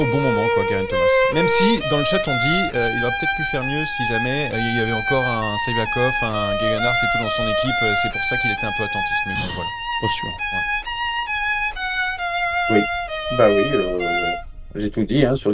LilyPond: \new Staff \with { instrumentName = "violin" } { \time 4/4 \tempo 4 = 133 ais'2 c''4 ais'4 | dis''4 f''4 g''2 | gis''2 g''2 | ais''4 gis''4 dis''4 f''4 |
dis''4 f''4 g''4 gis''4~ | gis''4 ais''2 gis''4 | ais''4 gis''4 fis''4 f''4~ | f''4 dis''2 f''4 | }